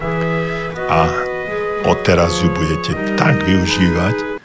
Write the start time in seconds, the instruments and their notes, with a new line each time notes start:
0.00 double bass E3, clarinet G#4, viola B4, trumpet E5
0.73 double bass B3, clarinet F#4, trumpet D#5
1.47 double bass G#3, clarinet G#4
1.81 double bass F#3
2.20 double bass F3, trumpet C#5
2.90 double bass G3, clarinet D#4, viola A#4, trumpet D#5
3.65 double bass G#3, viola G#4, trumpet B4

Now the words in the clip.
a odteraz ju budete tak využívať,